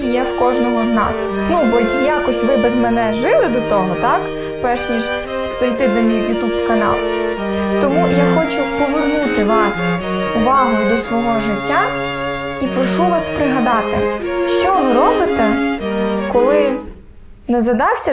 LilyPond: <<
  \new Staff \with { instrumentName = "violin" } { \time 4/4 \tempo 4 = 114 d''2~ d''8 dis''8 f''4 | d''4. dis''2~ dis''8~ | dis''4 g''4 dis''4 f''8 dis''8 | d''2 dis''4 f''4~ |
f''4 fis''4 f''4 dis''4 | fis''4 f''2. | dis''2. cis''4 | dis''4 f''4 dis''8. cis''16 b'4 | }
  \new Staff \with { instrumentName = "violin" } { \time 4/4 ais'2. c''4 | ais'1~ | ais'4 d''4 c''2 | ais'2. a'4 |
ais'4. gis'4 cis''4. | c''4 cis''2.~ | cis''2 c''4 ais'4 | gis'2 ais'4 gis'4 | }
  \new Staff \with { instrumentName = "viola" } { \time 4/4 f'2 g'4 f'4~ | f'2 g'2~ | g'2. f'4~ | f'2 g'4 c'4 |
cis'4. dis'8 f'8 gis'8 ais'4 | gis'1 | ais'2 gis'4 f'4 | dis'4 cis'4 ais4 dis'4 | }
  \new Staff \with { instrumentName = "cello" } { \time 4/4 ais2 a8 g8 a4 | ais4 ais,4 dis2~ | dis4 b4 c'8 ais8 a4 | ais4 a4 g4 f4 |
ais4. c'8 cis'8 f8 fis8 dis8 | gis4 cis2. | fis4 dis4 gis4 ais4 | c'4 cis'4 g4 gis4 | }
>>